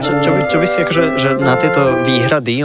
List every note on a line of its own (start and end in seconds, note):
0.00 0.23 D4
0.00 0.48 A4
0.00 0.95 D5
0.00 0.92 F5
0.24 0.47 C4
0.48 0.94 B3
0.48 1.40 G4
0.92 1.40 C4
0.92 2.31 C5
0.92 1.38 E5
1.40 1.86 F3
1.40 1.86 A4
1.40 1.86 F5
1.86 2.31 E4
1.86 2.31 G4
1.86 2.31 G5